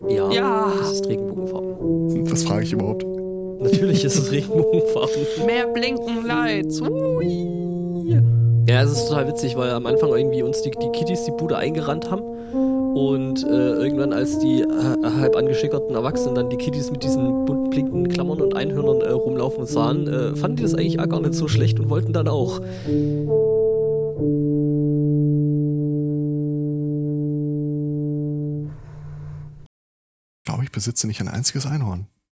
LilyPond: \new Staff \with { instrumentName = "tuba" } { \time 4/4 \tempo 4 = 67 g4. fis8 e4 fis4 | g4 a4 ais4 dis4 | f4 ais,4 ais4 a4 | ais2 c'4 d'4 |
dis'4 a4 b4 c'4 | f8 g8 a4 d4 e4 | a,4 fis8 d8 a4 d4~ | d1 | }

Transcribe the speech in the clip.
Ja, Ja, das ist Regenbogenfarben. Was frage ich überhaupt? Natürlich ist es Regenbogenfarben. mehr Blinken Lights. Ui. Ja, es ist total witzig, weil am Anfang irgendwie uns die, die Kitties die Bude eingerannt haben. Und äh, irgendwann, als die äh, halb angeschickerten Erwachsenen dann die Kitties mit diesen bunten blinkenden Klammern und Einhörnern äh, rumlaufen sahen, äh, fanden die das eigentlich auch gar nicht so schlecht und wollten dann auch. Ich glaube, ich besitze nicht ein einziges Einhorn.